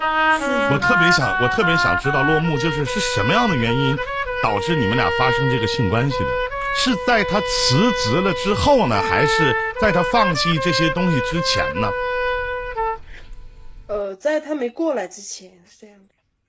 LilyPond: \new Staff \with { instrumentName = "oboe" } { \time 4/4 \tempo 4 = 148 dis'4 cis'4 f'4 fis'4 | f'4 fis'4 ais'4 b'4~ | b'4 ais'8. b'16 cis''8 b'8 ais'4~ | ais'2. b'4 |
cis''4 b'2.~ | b'2 a'2 | b'4 c''8 d''8 c''4 b'4 | c''4 b'2~ b'8 a'8 | }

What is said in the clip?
刺激！我特别想，我特别想知道落幕就是是什么样的原因导致你们俩发生这个性关系的？是在他辞职了之后呢，还是在他放弃这些东西之前呢？呃，在他没过来之前是这样的。